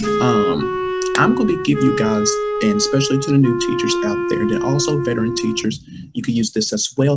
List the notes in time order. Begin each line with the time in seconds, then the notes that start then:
0.02 G#4
0.56 F#4
1.71 G#4
3.41 F4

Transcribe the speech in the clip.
um, I'm going to be give you guys, and especially to the new teachers out there, and then also veteran teachers, you can use this as well.